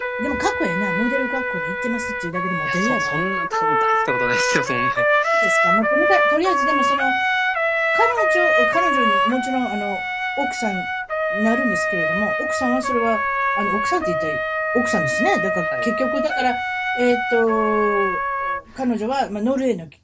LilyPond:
\new Staff \with { instrumentName = "trumpet" } { \time 4/4 \tempo 4 = 103 b'1 | cis''2 a'4 b'4 | cis''8 d''8 e''4 d''4 cis''4 | fis''4 e''4 dis''4 cis''4 |
fis''2. dis''4~ | dis''2 cis''2 | dis''1 | fis''2 cis''2 | }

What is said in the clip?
でもかっこええな、モデル学校に行ってますっていうだけでモいデルやろ。やそそんな大大したことないですよ、そんな。ですか？まあ、とにかく、とりあえずでもその、彼女、彼女にもちろん、あの、奥さんなるんですけれども、奥さんはそれは、あの、奥さんって言ったら奥さんですね。だからはい結局、だから、えっ、と、彼女は、まあ、ノルウェーの